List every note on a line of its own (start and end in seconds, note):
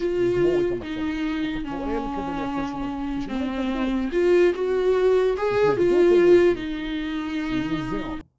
0.00 0.81 F4
0.82 1.64 D#4
1.64 3.28 C#4
3.28 4.10 C4
4.12 4.53 F4
4.54 5.36 F#4
5.36 5.77 G#4
5.77 6.55 F4
6.55 8.19 D#4